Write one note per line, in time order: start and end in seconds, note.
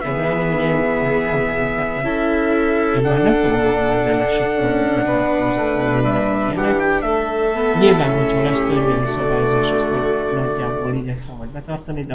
0.00 2.02 E3
0.00 2.03 B3
0.00 2.04 G#4
0.00 3.00 E5
2.02 3.02 C#4
2.02 3.03 E4
2.02 5.04 A4
3.03 7.53 D4
3.03 4.54 D4
3.03 6.03 F#5
4.55 5.04 C#4
5.04 5.54 B3
5.04 6.54 B4
5.55 6.03 A3
6.03 6.53 G3
6.03 6.54 E5
6.54 7.01 E3
6.54 7.04 G4
6.54 6.79 F#5
6.79 7.01 G5
7.01 8.01 A3
7.01 8.52 A4
7.01 8.75 E5
7.53 8.03 B3
8.04 9.04 A2
8.04 9.04 C#4
8.52 9.02 G4
8.75 11.00 D5
9.04 11.04 D3
9.04 11.04 A3
9.04 11.04 F#4